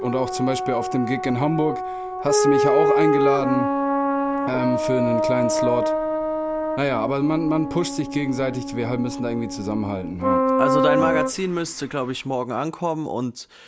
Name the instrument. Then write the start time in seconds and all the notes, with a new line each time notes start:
trombone
0.00 F#4
2.26 G#4
3.39 C#4
4.54 D#4
6.80 C#4
10.19 C4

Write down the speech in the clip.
Und auch zum Beispiel auf dem Gig in Hamburg hast du mich ja auch eingeladen ähm, für einen kleinen Slot. Naja, aber man, man pusht sich gegenseitig. Wir halt müssen da irgendwie zusammenhalten, ja. Also dein Magazin müsste, glaube ich, morgen ankommen und